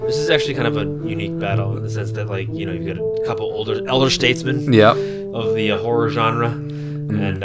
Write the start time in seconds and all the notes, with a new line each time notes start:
0.00 A3
0.52 D3
0.99 E3
1.49 A2
2.47 E3
2.96 A3
3.65 G3
3.94 F3
4.19 E3
4.43 D3
4.91 G3
5.41 A3
5.89 D3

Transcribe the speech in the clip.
this is actually kind of a unique battle in the sense that, like, you know, you've got a couple older elder statesmen yep. of the uh, horror genre, and